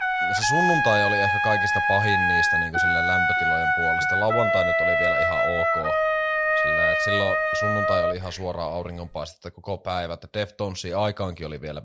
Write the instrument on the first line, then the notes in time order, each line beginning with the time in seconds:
trumpet
0.00 F#5
0.40 G#5
2.73 F#5
4.29 E5
5.83 D#5